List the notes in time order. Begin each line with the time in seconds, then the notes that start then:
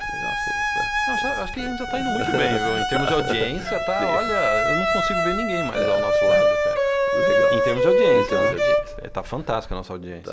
0.00 G#5
1.58 F#5
3.64 E5
5.74 D5
6.75 C#5
7.76 B4
8.29 C#5
8.57 D5